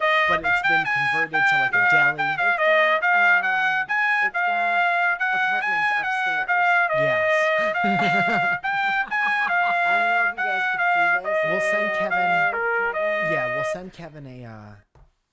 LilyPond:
\new Staff \with { instrumentName = "trumpet" } { \time 4/4 \tempo 4 = 139 dis''4 f''8 g''8 gis''4 g''4 | f''4 g''8 f''8 dis''4 f''4 | fis''4 gis''4 f''2 | fis''4 gis''4 fis''4 f''4 |
dis''2 f''2 | g''4 gis''4 f''2 | fis''4 f''4 dis''2 | f''4 ais'4 dis''2 | }